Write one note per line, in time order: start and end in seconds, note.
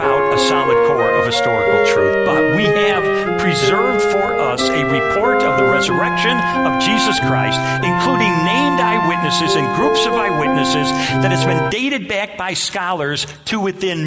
0.00 0.34 C#4
0.00 1.28 F4
0.00 0.66 G#4
0.00 0.97 C#5
0.34 0.64 C4
0.64 1.62 A#3
0.64 0.97 A#4
0.97 1.30 C5
0.97 1.29 D#5
1.28 2.59 A#4
1.28 2.60 C#5
1.28 1.96 F5
1.65 1.96 G#3
1.96 2.28 G3
1.96 3.25 D#5
2.28 2.61 D#3
2.60 2.94 G#3
2.60 2.94 G#4
2.60 11.39 C5
2.94 3.25 G3
2.94 3.25 G4
3.25 3.58 F3
3.25 4.55 G#4
3.25 4.56 F5
3.61 3.91 G3
3.91 4.24 G#3
4.24 4.57 A#3
4.57 4.89 C4
4.57 5.21 G4
4.57 5.22 E5
4.89 5.19 A#3
5.19 5.51 G#3
5.19 5.86 C4
5.19 5.87 F5
5.56 5.88 G3
5.86 6.53 F3
5.86 7.17 F4
5.86 6.53 G#5
6.53 7.18 C4
6.53 7.83 G5
7.17 7.83 C3
7.17 7.80 E4
7.80 9.45 F3
7.80 11.07 F4
7.80 9.12 A5
9.12 10.42 G#5
9.45 9.78 G3
9.79 10.08 A3
10.08 10.41 A#3
10.43 11.08 C4
10.43 11.71 G5
11.07 11.71 C3
11.07 11.71 E4
11.39 11.71 A#4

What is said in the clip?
out a solid core of historical truth. But we have preserved for us a report of the resurrection of Jesus Christ, including named eyewitnesses and groups of eyewitnesses that has been dated back by scholars to within